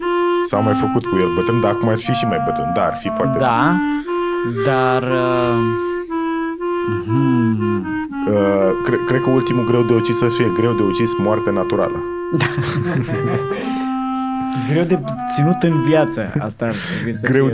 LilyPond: \new Staff \with { instrumentName = "clarinet" } { \time 4/4 \tempo 4 = 119 f'4 c'4 f'2 | ais2 a4 d'4 | f'4 g'4 f'2 | e'4 f'4 e'4 f'8 dis'8 |
cis'8 dis'8 f'2.~ | f'1~ | f'2 g'4 c'4~ | c'4. b16 a16 b4 e'4 | }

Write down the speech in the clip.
S-au mai făcut cu el bătrân, dar acum ar fi și mai bătrân. Da, ar fi foarte Da, dar... Uh, hmm, bun. Uh, cre- cred că ultimul greu de ucis să fie greu de ucis moarte naturală. greu de ținut în viață. Asta ar trebui să greu fie.